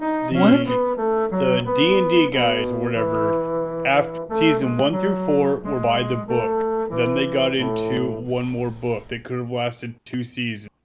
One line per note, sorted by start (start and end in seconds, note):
0.00 0.33 D#4
0.33 0.65 C#4
0.65 0.96 B3
0.96 1.29 A3
1.30 1.63 F#3
1.64 2.30 B3
2.31 2.94 B2
2.94 4.26 E3
4.29 4.60 A3
4.60 4.91 G#3
4.91 5.57 F#3
5.63 6.27 G#3
6.27 6.89 A3
6.89 7.55 E3
7.57 8.23 A2